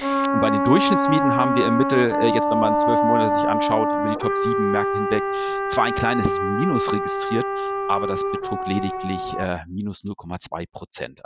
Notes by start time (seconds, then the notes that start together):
0.00 C#4
2.09 D4
4.21 G4
8.41 F#4